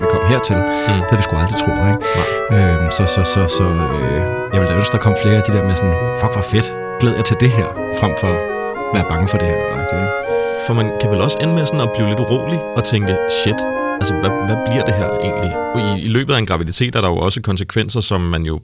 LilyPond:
<<
  \new Staff \with { instrumentName = "trumpet" } { \time 4/4 \tempo 4 = 120 cis''4 fis''4 a''4 fis''4 | e''4 fis''8. e''16 d''4 cis''4 | b'4 dis''4 fis''4 dis''4~ | dis''4 cis''2~ cis''8 dis''8~ |
dis''4. f''4 dis''4 f''8~ | f''8 g''4 gis''2~ gis''8~ | gis''2 g''4 gis''4 | g''2 f''2 | }
  \new Staff \with { instrumentName = "horn" } { \time 4/4 a'2.~ a'8 b'8 | cis''2~ cis''8 b'4 ais'8 | fis'4 b'4 cis''4 b'4~ | b'4 ais'2~ ais'8 gis'8 |
cis''8 c''8 ais'8 gis'8 ais'8 c''4 cis''8~ | cis''4. c''2~ c''8~ | c''2 cis''4 c''4 | ais'4 c''2 ais'8 gis'8 | }
  \new Staff \with { instrumentName = "trombone" } { \time 4/4 e'4 d'4 e'4 d'4 | a'8 g'8 fis'2 g'8 fis'16 e'16 | dis'4 fis'2.~ | fis'2. f'8 dis'8~ |
dis'8 gis'8 fis'8 f'8 fis'8 gis'4.~ | gis'8 ais'4 dis'2~ dis'8~ | dis'2 ais'4 dis'8 f'8 | g'8 f'8 dis'2 d'4 | }
  \new Staff \with { instrumentName = "tuba" } { \time 4/4 a4 d'4 cis'4 d'4 | a4 ais4 b4 e8 fis8 | b,4 b4 ais4 b4 | b,4 fis2 cis'8 c'8 |
ais8 gis4 cis'4 gis4 cis'8~ | cis'8 ais4 gis2~ gis8~ | gis2 ais4 c'8 d'8 | dis'8 d'8 c'8 ais8 gis4 ais4 | }
>>